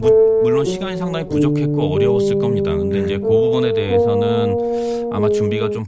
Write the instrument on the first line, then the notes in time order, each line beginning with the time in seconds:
tuba
0.01 A3
0.65 F#3
1.30 D3
1.93 G3
3.23 A3
3.89 A#3
5.15 G#3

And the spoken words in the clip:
무- 물론 시간이 상당히 부족했고 어려웠을 겁니다. 근데 네. 이제 그 부분에 대해서는 아마 준비가 좀